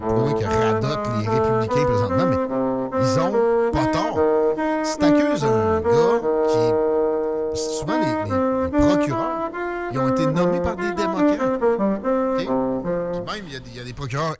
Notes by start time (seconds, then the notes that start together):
0.00 A2
0.44 A3
0.81 G#3
1.25 A3
1.67 B3
2.07 C4
2.48 C3
2.90 C4
3.31 A#3
3.71 D#4
4.14 D#3
4.56 D#4
4.98 D4
5.39 A3
5.83 A#3
6.20 D#3
7.86 D#4
8.28 C4
8.71 D4
9.09 E4
9.52 F4
9.93 C4
10.33 F3
10.77 F4
10.95 E4
11.16 D4
11.38 C4
11.60 A#3
11.77 G3
12.02 C4
12.44 C3
12.83 F3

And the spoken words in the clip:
points que radotent les républicains présentement, mais ils ont pas tort. Si t'accuses un gars qui. Parce que souvent, les, les- les procureurs, ils ont été nommés par des démocrates. OK? Puis même, y, il y a des procureurs